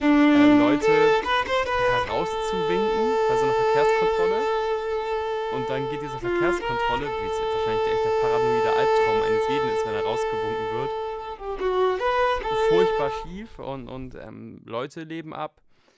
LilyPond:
\new Staff \with { instrumentName = "violin" } { \time 4/4 \tempo 4 = 145 d'2 a'4 b'8 c''8 | b'4 a'2.~ | a'1~ | a'2. f'4 |
ais'4 a'2.~ | a'1~ | a'2.~ a'8 g'8 | fis'4 b'4 a'2 | }